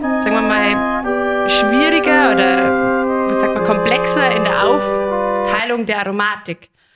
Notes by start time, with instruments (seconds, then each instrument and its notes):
0.00 tuba C4, trombone D#4, flute D#5, clarinet G#5
0.55 trombone F4
1.03 tuba B3, trombone G4, flute D5, clarinet G5
2.04 tuba C4, flute C5, clarinet F5
3.06 clarinet D#5
3.56 tuba F3, trombone G#4, clarinet D5
4.57 tuba G3, trombone G4, flute B4
5.09 trombone F4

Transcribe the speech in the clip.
sagen wir mal, schwieriger oder, was sagt man, komplexer in der Aufteilung der Aromatik.